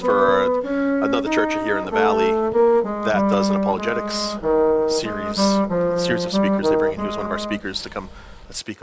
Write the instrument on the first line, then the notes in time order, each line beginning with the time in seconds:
bassoon
0.00 B3
0.62 C#4
1.24 D#4
1.90 A3
2.52 A#3
2.83 G#3
3.12 G3
3.76 G#3
4.41 D#3
5.03 G#3
5.35 G3
5.68 F3
6.31 G3
6.61 D#3
6.96 G#3